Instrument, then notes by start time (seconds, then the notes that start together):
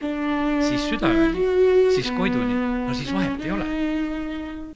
viola
0.01 D4
1.01 E4
1.33 F#4
2.03 B3
3.05 C#4
3.38 D#4